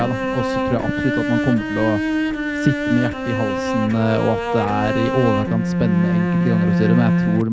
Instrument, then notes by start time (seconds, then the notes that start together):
cello
0.00 C4
0.82 D4
1.57 D#4
2.34 D4
3.12 C4
3.91 A#3
4.69 C4
5.45 F3